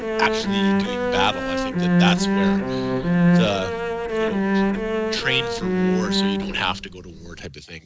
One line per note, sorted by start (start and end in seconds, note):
0.00 0.43 A3
0.45 0.85 G3
0.85 1.28 B3
1.29 1.72 C4
1.74 2.16 F3
2.16 2.60 G3
2.60 3.03 C3
3.03 3.45 F3
3.45 4.09 A#3
4.09 4.31 A3
4.31 4.74 G3
4.75 5.18 A3
5.19 5.61 A#3
5.61 6.04 F#3
6.05 6.48 G3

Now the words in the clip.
actually doing battle. I think that that's where the you know train for war so you don't have to go to war type of thing.